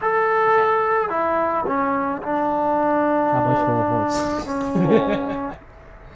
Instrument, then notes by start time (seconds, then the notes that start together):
trombone
0.02 A4
1.09 E4
1.66 C#4
2.22 D4
4.44 C#4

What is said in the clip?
Okay. How much Cool. for a horse? Cool.